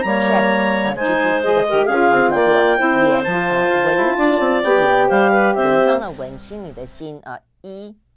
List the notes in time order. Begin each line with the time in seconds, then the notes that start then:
0.00 G3 A#3 C#5 A#5
0.94 G#3 D#4 C5 G#5
1.42 G#4 D#5
1.67 G4 A#4
1.85 C#4 F4 G#4 F5
2.11 C4
2.29 A#3 D5 G5
2.76 C4 E4 C5
3.23 F3 F4 A5
3.69 F4
3.97 E4
4.17 D4 D5
4.39 C4
4.63 B3 G4 G5
5.07 G3 C5 F5
5.32 B4
5.54 C4 C5 E5